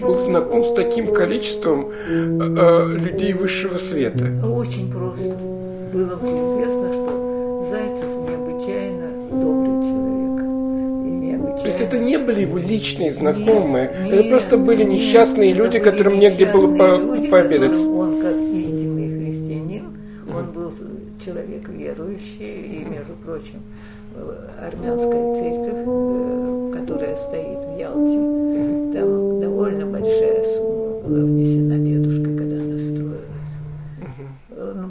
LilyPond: \new Staff \with { instrumentName = "tuba" } { \time 4/4 \tempo 4 = 58 b8 ais8 gis4 e4 fis4 | b,4 fis4 b2~ | b4 c'2 cis'4 | cis4 cis'4 c'4 cis'4 |
d'4 dis'4 dis4 gis4~ | gis1 | ais4 b4 cis'4 d'4 | g4 a4 d2 | }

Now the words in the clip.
был знаком с таким количеством э, людей высшего света? Очень просто. Было известно, что Зайцев необычайно добрый человек. И необычайно... То есть это не были его личные знакомые, нет, это просто были нет, несчастные люди, которым негде было по люди, пообедать. Он, как истинный христианин, он был человек верующий, и, между прочим, э, армянская церковь, э, которая стоит в Ялте, там довольно большая сумма была внесена дедушкой, когда она строилась. Он